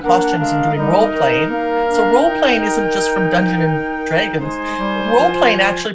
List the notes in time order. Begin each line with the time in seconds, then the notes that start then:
0.00 A#3 D4 A#4 F#5
0.39 G#3 F5
0.74 G3 D#4 D#5
1.11 D#3
1.47 A#3 F5
1.87 D4
2.21 D#3 D#4 G5
4.39 G#3 C5 G#5
4.77 G3
5.15 F3 F4